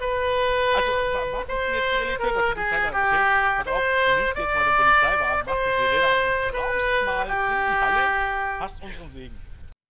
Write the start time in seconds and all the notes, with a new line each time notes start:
0.00 B4
1.48 C5
2.19 A#4
2.55 G#4
2.92 G4
3.66 C5
4.34 D5
5.46 C5
6.53 B4
7.27 G4